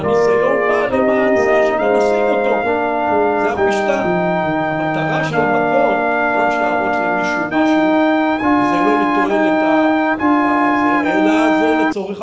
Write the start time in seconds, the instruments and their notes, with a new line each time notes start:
0.00 tuba A#3, trombone F4, horn A#4, trumpet D5
0.45 horn G#4
0.89 tuba C4, trombone D#4, horn G4, trumpet D#5
1.36 tuba A#3
1.78 tuba G#3, horn C5, trumpet F5
2.63 tuba A#3, trombone D4, horn A#4
3.09 tuba G#3
3.56 tuba G3, trombone D#4, trumpet G5
4.03 tuba F3
4.43 tuba D#3
5.31 tuba A#3, trombone D4, trumpet F5
7.50 trombone D#4, tuba D#4, trumpet G5
8.38 tuba D4, trombone F4, trumpet G#5
9.27 tuba D#4, trombone D#4, trumpet G5
10.18 tuba D4, trombone F4, trumpet G#5
11.04 trombone D#4, tuba D#4, trumpet G5